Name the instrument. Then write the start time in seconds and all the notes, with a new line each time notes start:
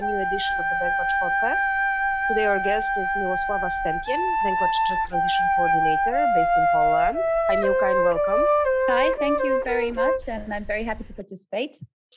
flute
0.00 G5
4.04 A5
5.11 G5
6.10 F5
7.12 E5
7.62 C5
8.14 D5
8.64 C5
9.16 D5
9.38 C5
9.66 A#4
9.95 C5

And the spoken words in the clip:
new edition of the Bankwatch podcast. Today, our guest is Miłosława Stępień, Bankwatch Just Transition Coordinator based in Poland. Hi, Miłka, and welcome. Hi, thank you very much, and I'm very happy to participate.